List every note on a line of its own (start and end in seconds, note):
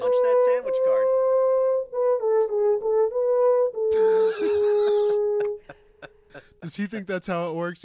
0.00 0.62 B4
0.63 1.87 C5
1.92 2.19 B4
2.19 2.48 A4
2.48 2.79 G#4
2.81 3.11 A4
3.11 3.73 B4
3.74 4.35 A4
4.35 5.59 G#4